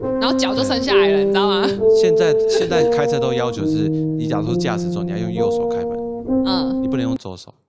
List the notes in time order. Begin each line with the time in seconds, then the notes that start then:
0.02 C4
0.88 G3
1.79 A3
2.71 A#3
3.56 D#3
4.46 F3
5.35 A#3
6.27 C4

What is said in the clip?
然后脚就伸下来了，你知道吗？现在现在开车都要求是，你假如说驾驶座，你要用右手开门，嗯。你不能用左手，